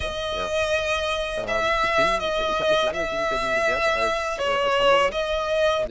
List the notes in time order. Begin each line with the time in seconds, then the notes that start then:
0.00 D#5
1.47 E5
2.19 D#5
2.93 E5
4.38 C#5
5.11 D#5